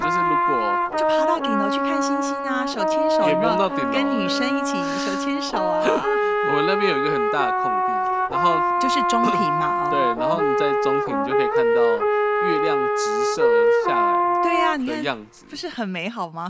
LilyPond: \new Staff \with { instrumentName = "trombone" } { \time 4/4 \tempo 4 = 130 f'2 dis'4 cis'4~ | cis'2 dis'2 | cis'1 | dis'4 gis'2. |
fis'2 f'2~ | f'2 dis'8 gis'4. | cis'8 gis'8 ais'4 gis'2~ | gis'4 ais'4 f'2 | }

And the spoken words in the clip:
就是如果就爬到顶楼去看星星啊，手牵手，也不用到顶楼，跟女生一起手牵手啊。我们那边有一个很大的空地，然后就是中庭嘛。哦对，然后你在中庭，你就可以看到月亮直射下来。对呀，你看样子不是很美好吗？